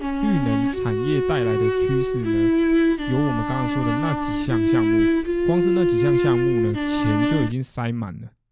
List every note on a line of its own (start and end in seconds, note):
0.00 0.73 C#4
0.73 2.23 F#4
2.25 2.98 E4
2.98 4.48 D4
4.49 5.24 E4
5.25 6.74 F4
6.74 7.49 D4